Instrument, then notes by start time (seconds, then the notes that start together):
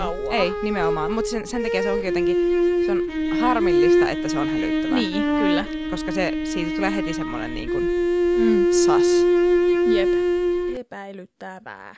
viola
0.00 G#4
1.53 A#4
2.05 F4
3.08 D#4
3.59 F4
4.09 D#4
5.11 D4
5.64 D#4
7.67 F4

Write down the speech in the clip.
kauan. Ei, nimenomaan. Mutta sen, sen takia se onkin jotenkin, se on harmillista, että se on hälyttävää. Niin, kyllä. Koska se, siitä tulee heti semmoinen niin kuin Mm. sas. Jep. Epäilyttävää.